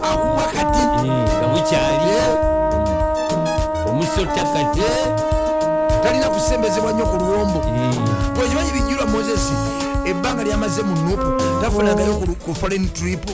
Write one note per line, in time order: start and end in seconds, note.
0.00 0.53 D#4
0.55 1.06 D4
1.06 4.25 D#4
4.26 4.77 D4
4.77 7.96 D#4
7.97 11.14 C#4
11.14 11.67 C4
11.69 12.22 G#3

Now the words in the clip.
akubwa kati. Eh, nga bukyali. Omusota kati talina kusembezebwa nnyo ku luwombo. Eh, bwekimanyi bijulwa moses ebbanga lyamaze mu nupu tafunangayo ku- foreign trip.